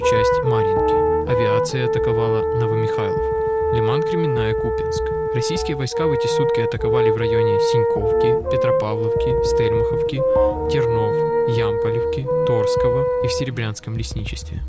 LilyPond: \new Staff \with { instrumentName = "horn" } { \time 4/4 \tempo 4 = 142 b'4 a'2 b'4 | a'1~ | a'1~ | a'2 ais'2 |
a'4 ais'2 a'4 | c''4 ais'2. | c''4 ais'2.~ | ais'4 b'2. | }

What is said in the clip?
часть Маринки. Авиация атаковала Новомихайловку. Лиман Кременная, Купинск. Российские войска в эти сутки атаковали в районе Синьковки, Петропавловки, Стельмаховки, Тернов, Ямполевки, Торского и в Серебрянском лесничестве.